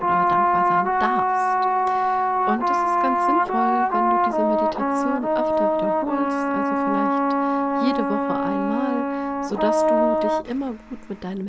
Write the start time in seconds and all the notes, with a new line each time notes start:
0.00 F4
0.85 F#4
2.60 F4
3.47 F#4
3.91 F4
4.31 D#4
4.78 C#4
5.21 D#4
6.06 C#4
9.57 D#4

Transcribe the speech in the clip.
oder dankbar sein darfst. Und es ist ganz sinnvoll, wenn du diese Meditation öfter wiederholst, also vielleicht jede Woche einmal, sodass du dich immer gut mit deinem